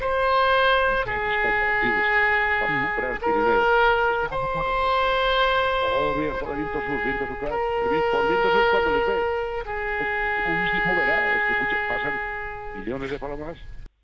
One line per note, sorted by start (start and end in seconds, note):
0.00 1.05 C5
1.05 3.19 G#4
3.21 4.28 A#4
4.31 6.44 C5
6.44 7.50 G#4
7.50 9.64 A#4
9.65 12.86 G#4